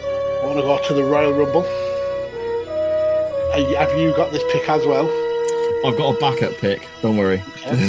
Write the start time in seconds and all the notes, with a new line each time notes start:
0.00 C#5
2.32 A#4
2.67 D#5
3.31 C#5
4.33 B4
4.64 A#4